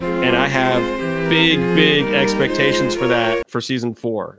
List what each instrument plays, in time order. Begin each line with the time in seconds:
0.00 cello F3, viola G#3, violin C4 F4
0.26 cello G3, viola A#3
0.50 cello G#3, viola C4, violin F4 C5
0.97 cello E3, violin G4
1.23 violin A#4
1.48 cello F3, violin F4 G#4
1.95 cello G3, viola A#3, violin D#4 A#4
2.47 cello G#3, viola F4, violin C5
2.95 cello A#3, violin A#4 C#5